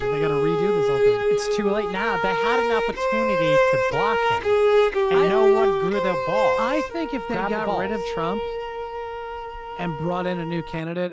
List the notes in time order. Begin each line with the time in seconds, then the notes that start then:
0.00 G#4
1.94 A#4
2.96 C5
3.91 A#4
4.43 G#4
4.93 G4
5.92 C5
6.89 A#4